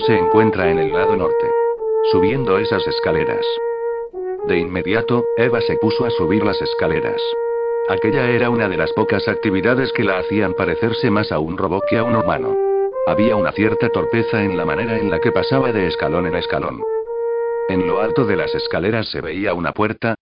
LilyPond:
\new Staff \with { instrumentName = "horn" } { \time 4/4 \tempo 4 = 102 a'4 g'8 a'8 ais'4 a'4 | ais'2. fis'8 gis'8 | ais'1~ | ais'1~ |
ais'1 | d''4 g'4 c''4 ais'4~ | ais'1~ | ais'8 a'8 ais'2. | }